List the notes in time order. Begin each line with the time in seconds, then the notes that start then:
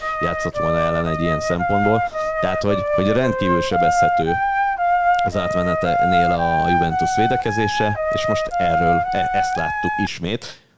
0.00 D#5
0.53 D5
1.04 D#5
1.58 F5
2.11 D#5
2.66 D5
3.21 C5
3.71 F5
4.25 G5
4.77 F5
5.31 D#5
5.84 F5
6.37 G5
6.89 F#5
7.43 G#5
7.95 D#5
8.50 F5
9.03 F#5
9.55 G#5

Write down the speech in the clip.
játszott volna ellen egy ilyen szempontból. Tehát, hogy, hogy rendkívül sebezhető az átmenetenél a Juventus védekezése, és most erről e- ezt láttuk ismét.